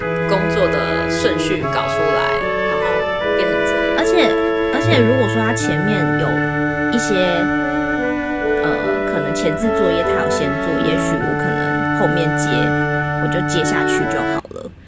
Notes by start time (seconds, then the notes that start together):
0.00 E3 E4 G#4 B4
1.20 D#3
1.60 C#3 G#4 C#5 E5
2.39 F#3 A4 D5
2.81 B4
3.02 A4
3.20 G#3 E4 B4
3.99 A3 A4 C#5
4.82 A2
5.58 D3 D4 F#5
7.21 D4
7.59 C#4
7.97 B3 B4
8.41 A3
8.82 G3 E5
9.60 A3 C#4 A4
10.01 G3 B3
10.40 F#3 C#4
10.78 E3
11.18 D3 D4 F#5
13.59 D4 F#4
14.00 C#4 E4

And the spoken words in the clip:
工作的顺序搞出来，然后变成这样？而且，而且 如果说他前面有一些，呃，可能前置作业他有先做，也许我可能后面接，我就接下去就好了。